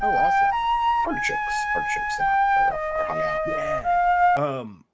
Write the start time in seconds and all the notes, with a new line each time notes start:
0.00 G5
0.51 A#5
1.09 G#5
2.19 G5
2.70 D#5
3.83 F5